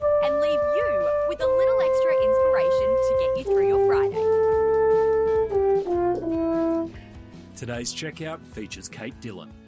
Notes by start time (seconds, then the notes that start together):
0.00 D5
1.39 C5
3.45 G4
4.13 A4
5.50 G4
5.85 F4
6.21 E4